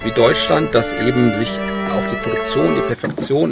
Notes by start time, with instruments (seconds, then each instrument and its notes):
0.00 cello A3, viola A4, violin C#5 E5
0.74 cello D4, violin D5 F5
1.45 cello G3, viola A#4, violin E5
2.18 cello A3, viola A4, violin C#5
2.57 viola G4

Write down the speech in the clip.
wie Deutschland, das eben sich auf die Produktion, die Perfektion